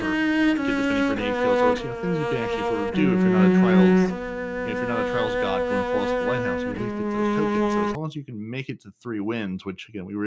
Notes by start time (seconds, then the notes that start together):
0.00 D#4
0.56 C#4
1.19 B3
1.77 A#3
2.93 F#3
4.09 B3
6.76 G#3